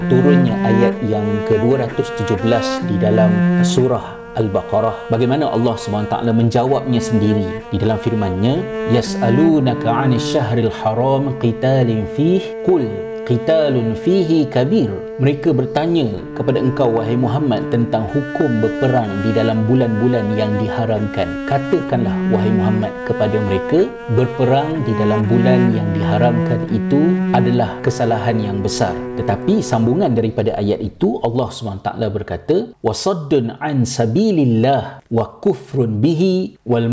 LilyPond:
\new Staff \with { instrumentName = "cello" } { \time 4/4 \tempo 4 = 63 f8 g8 a4 ais8 c'8 f4 | ais2. a4 | ais4 a8 g8 d4 a4~ | a1~ |
a4 d2 d'4 | cis'8 b4. cis'4 fis4 | b4 ais4 gis8 fis8 e4 | fis4 b,2. | }